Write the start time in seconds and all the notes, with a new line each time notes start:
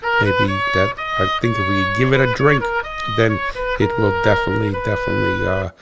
0.02 A#4
0.25 B4
0.47 C#5
0.97 D#5
1.42 C#5
2.13 B4
2.38 C#5
2.60 A#4
2.83 D#5
3.28 C#5
3.55 B4
3.79 A#4
4.72 B4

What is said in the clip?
maybe that. I think if we give it a drink, then it will definitely, definitely